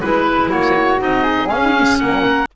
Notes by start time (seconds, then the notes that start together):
0.00 G#3 E4 B4
0.50 A#3 F#4 C#5
0.98 C4 D#4 D#5
1.22 G#4
1.48 C#4 F5
1.99 A#3 A#4 F#5